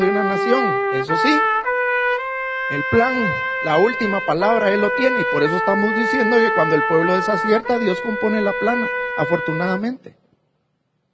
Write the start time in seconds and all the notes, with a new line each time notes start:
0.00 G4
1.08 A4
1.64 B4
2.18 C5
4.40 B4
5.43 A4
7.64 B4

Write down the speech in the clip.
de una nación, eso sí. El plan, la última palabra, Él lo tiene y por eso estamos diciendo que cuando el pueblo desacierta, Dios compone la plana, afortunadamente.